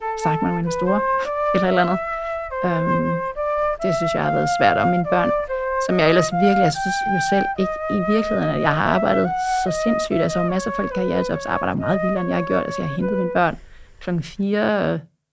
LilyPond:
\new Staff \with { instrumentName = "flute" } { \time 4/4 \tempo 4 = 143 a'4. b'8 c''4 d''4 | e''2 c''2 | d''4 e''4 f''2 | d''4 c''4 dis''4 f''4 |
g''2 dis''2~ | dis''4 e''4 fis''4 dis''4 | e''8 dis''8 cis''4 b'4 cis''4 | dis''4 cis''2 b'4 | }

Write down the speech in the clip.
snakke med nogle investorer, eller et eller andet. Øhm, det synes jeg har været svært. Og mine børn, som jeg ellers virkelig, jeg synes jo selv ikke i virkeligheden, at jeg har arbejdet så sindssygt. Altså, masser af folk i karrierejobs arbejder meget vildere, end jeg har gjort. Altså, jeg har hentet mine børn klokken 4 øh,